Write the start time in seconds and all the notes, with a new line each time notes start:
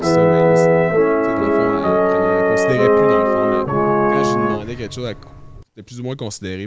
0.00 E3 B3 G#4 E5
0.91 A3 C#4 E4
1.39 G#3
1.82 F#3 A4 D#5
2.74 G#3 C4 G#4
3.23 F#4
3.65 C#3 G#3 F4 C#5